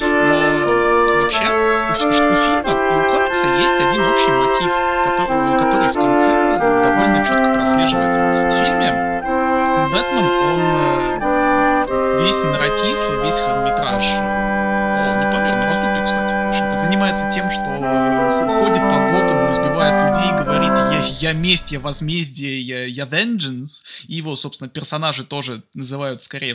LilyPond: <<
  \new Staff \with { instrumentName = "flute" } { \time 4/4 \tempo 4 = 91 d''2 e''4 f''4 | g''4 a''4 ais''4 a''4 | g''4 f''2 e''4 | f''2 g''4 a''4~ |
a''4 g''4 dis''2 | f''4 g''2.~ | g''2. e''4~ | e''4 d''2 c''4 | }
  \new Staff \with { instrumentName = "oboe" } { \time 4/4 a'4 d''4 cis''4 d''4 | c''1~ | c''8 ais'8 a'4 g'2 | a'2 c''2~ |
c''4 d''4 c''2~ | c''4 b'2.~ | b'2. g'4 | a'2 g'8 f'8 e'4 | }
  \new Staff \with { instrumentName = "clarinet" } { \time 4/4 f'2 a'2 | g'4 f'4 g'4 f'4 | e'4 f'4 d'4 c'4~ | c'2 e'4 f'4~ |
f'4 d'4 g'4 gis'4~ | gis'4 d'2.~ | d'2. c'4~ | c'2 b4 g4 | }
  \new Staff \with { instrumentName = "bassoon" } { \time 4/4 d'4 ais4 a4 d'4 | e'4 f'4 e'4 f'4 | c'4 d'4 ais8 g8 c'8 c8 | f2 c'4 f'4 |
dis'4 b4 c'4 gis4~ | gis4 g2.~ | g2. c'8 b8 | a8 g8 f4 g4 c4 | }
>>